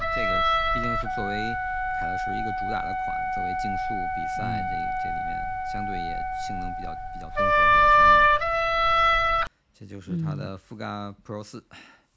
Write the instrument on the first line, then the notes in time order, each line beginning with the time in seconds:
oboe
0.00 E5
1.04 F#5
7.35 D5
8.39 E5